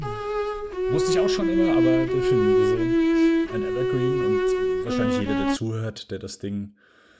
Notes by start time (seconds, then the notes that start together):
0.02 G#4
0.72 F#4
1.40 E4
2.07 F#4
2.77 E4
3.49 F#4
4.86 B3
5.25 C#4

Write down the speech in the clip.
Mhm. Wusste ich auch schon immer, aber den Film nie gesehen. Ein Evergreen und wahrscheinlich jeder, der zuhört, der das Ding,